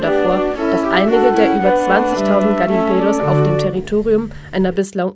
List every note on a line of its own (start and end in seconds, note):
0.00 0.53 B3
0.00 0.53 D4
0.00 0.27 G4
0.00 0.56 D5
0.30 0.55 F#4
0.53 1.06 C#4
0.53 1.08 E4
0.53 0.83 A4
0.53 1.09 E5
0.83 1.07 G4
1.07 1.33 D4
1.07 1.33 F#4
1.07 1.60 A4
1.07 2.15 F#5
1.33 1.60 C#4
1.33 1.59 E4
1.60 1.85 B3
1.60 2.68 D4
1.60 2.65 B4
1.85 2.12 A3
2.14 2.66 G3
2.14 2.95 E5
2.65 3.20 A3
2.65 3.21 C#4
2.65 3.72 A4
2.96 3.76 D5
3.22 3.75 D3
3.22 3.76 F#4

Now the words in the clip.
davor, dass einige der über 20.000 Garimperos auf dem Territorium einer bislang